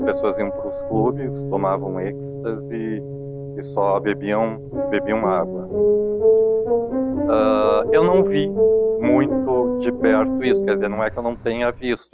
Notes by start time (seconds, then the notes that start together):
0.00 C#4
0.91 C#3
4.74 C#4
5.21 F#3
5.72 G#3
6.19 A3
6.65 A#3
6.91 C4
7.16 D4
7.37 C4
7.62 A#3
7.86 A3
8.10 G3
8.55 A3
9.02 D4
9.29 C4
9.50 B3
10.00 C4
10.44 G3